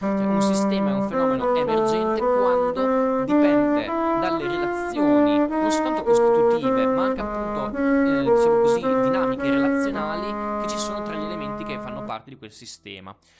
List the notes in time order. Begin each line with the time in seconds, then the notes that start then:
0.01 G3
1.11 C4
1.39 B3
1.66 A3
2.18 B3
2.75 C4
3.27 D4
3.86 E4
4.40 F4
4.94 D4
5.49 D#4
6.04 A#3
6.61 C4
7.17 G#3
7.72 C#4
8.24 A#3
8.81 C4
9.36 C#4
9.92 G#3